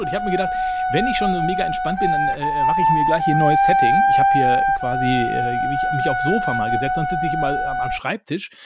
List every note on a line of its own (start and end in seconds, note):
0.00 1.95 F#5
1.95 2.35 G5
2.40 3.18 A5
3.18 4.77 G5
4.77 7.97 F#5